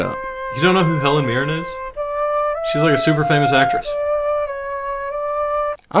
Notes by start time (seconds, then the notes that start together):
0.01 C5
1.95 D5
2.54 E5
3.19 F5
3.84 D5
4.47 C#5
5.11 D5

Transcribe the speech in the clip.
up. You don't know who Helen Mirren is? She's like a super famous actress. I